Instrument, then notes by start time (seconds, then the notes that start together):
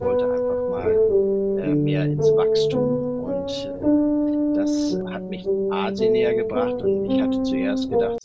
tuba
0.00 B3
0.83 A3
1.09 G3
1.63 D3
2.18 A3
2.71 B3
3.26 C#4
3.82 D4
4.90 F#3
5.44 G3
5.98 A3
6.53 B3
6.82 G3
7.07 C4
7.91 A#3